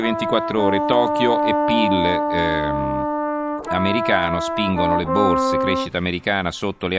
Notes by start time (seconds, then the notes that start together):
0.00 E4
0.55 D4
3.66 E4
4.74 D4
5.05 C4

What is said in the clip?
24 Ore, Tokyo e PIL. Ehm, americano spingono le borse, crescita americana sotto le